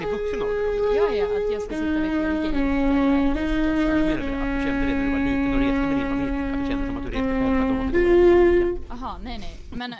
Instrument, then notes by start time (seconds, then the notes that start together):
viola
0.00 G#4
1.70 D#4
2.53 C#4
3.35 D#4
4.18 C#4
7.12 C4
7.92 F4